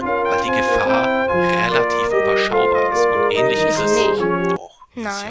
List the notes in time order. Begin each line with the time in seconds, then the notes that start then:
0.00 C#4 F4 A#4 F5
0.24 G5
0.45 C4 C5 G#5
0.68 A#3
0.84 C4 E4 G5
1.28 F3 F4 G#5
1.67 A#3 A#4 D5
2.10 G3 G4 D#5
2.50 A3 F4 C5 F5
2.73 D#5
2.91 A#3 A#4 D5
3.13 G#3
3.34 G3 D#4 D#5
3.56 D#3
3.76 G#3 G#4 C5
3.98 G3
4.18 F3 C#4 C#5
4.38 G4